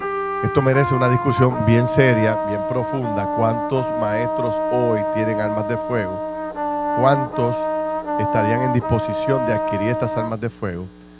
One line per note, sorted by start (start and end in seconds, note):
0.00 0.73 G4
0.73 1.48 F4
1.53 3.01 D#4
3.01 3.73 D4
3.73 6.55 D#4
6.55 7.30 D4
7.32 8.04 D#4
8.04 8.79 D4
8.81 10.31 D#4